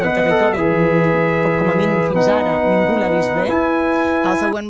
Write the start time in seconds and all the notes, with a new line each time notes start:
0.00 B3 B4 D#5 F#5
0.29 A4
0.52 E3 G#4 B4 E5
2.13 B3 D#4 F#5
3.48 E4 G#5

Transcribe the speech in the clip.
del territori, mm, com a mínim fins ara, ningú l'ha vist bé, el següent